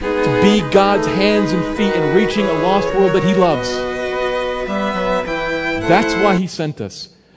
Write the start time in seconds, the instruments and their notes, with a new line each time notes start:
0.00 bassoon G#3, cello B3, viola D#4, violin G#4
0.56 cello D#4, viola G#4, violin B4
0.86 bassoon A3
1.17 bassoon G#3
1.73 bassoon D#3, cello F#4, viola B4
2.31 bassoon E3, cello G#4, violin C#5
2.90 bassoon F#3, cello F#4, viola A#4
3.49 bassoon B2, viola B4, violin D#5
4.09 bassoon B3
4.66 bassoon G3, cello B3, violin E5
4.93 bassoon F#3
5.25 bassoon E3, cello E4, violin G5
5.80 bassoon A3, viola C5, violin F#5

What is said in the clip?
to be God's hands and feet in reaching a lost world that He loves. That's why He sent us.